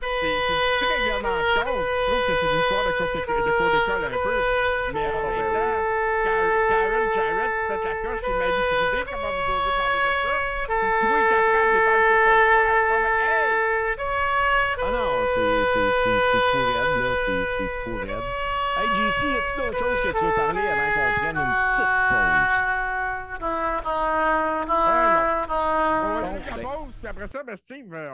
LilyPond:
\new Staff \with { instrumentName = "oboe" } { \time 4/4 \tempo 4 = 73 b'4. ais'8 b'2 | ais'4 b'4 a'2~ | a'2 b'4 cis''4~ | cis''4 a'2.~ |
a'4 cis''4 b'2~ | b'2 cis''2 | b'8 a'8 gis'4 fis'2~ | fis'8 e'8 dis'4 e'4 dis'4 | }